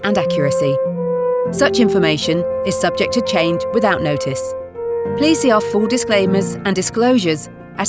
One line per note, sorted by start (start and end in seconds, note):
0.00 0.94 C5
0.94 1.52 B4
1.52 2.15 G4
2.21 4.74 C5
4.74 6.63 A#4